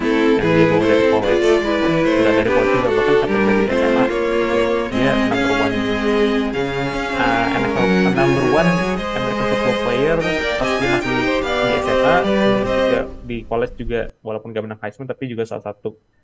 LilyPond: <<
  \new Staff \with { instrumentName = "violin" } { \time 4/4 \tempo 4 = 147 a'4 b'4 c''4 d''4~ | d''4 c''4 b'4 a'4 | ais'4 c''4 cis''2 | dis''4 f''4 dis''2 |
f''2. fis''4 | gis''2 dis''2~ | dis''4 g''4 gis''4 g''4 | f''4 dis''4 d''4 dis''4 | }
  \new Staff \with { instrumentName = "violin" } { \time 4/4 e'4 gis'4 a'4 gis'8 a'8 | b'4. a'8 g'4 fis'4 | g'4 f'2. | gis'1~ |
gis'2 ais'2 | cis''2 c''2~ | c''4 dis''8 d''8 dis''8 f''8 ais'8 c''8 | d''4 c''4 b'4 c''4 | }
  \new Staff \with { instrumentName = "viola" } { \time 4/4 c'4 e'2 f'4 | e'2 d'2~ | d'4 c'4 ais2 | c'4 cis'4 c'2 |
cis'1 | f'8 fis'8 gis'2.~ | gis'4 ais'4 g'8 f'8 g'4~ | g'1 | }
  \new Staff \with { instrumentName = "cello" } { \time 4/4 a4 e4 a8 c'8 b8 a8 | gis8 e8 a4 b8 c'8 d'4 | g4 a4 ais2 | gis4 cis'4 gis2 |
cis4 cis'8 c'8 ais8 gis8 fis4 | cis8 dis8 f8 fis8 gis2~ | gis4 dis'8 ais8 c'8 d'8 dis'4 | b4 c'4 g4 c'4 | }
>>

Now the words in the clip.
yang dia bawa dari college nggak dari college juga bahkan sampai dari SMA gitu dia number one uh, NFL uh, number one American football player pas dia masih di SMA Mhm. terus juga di college juga walaupun gak menang Heisman tapi juga salah satu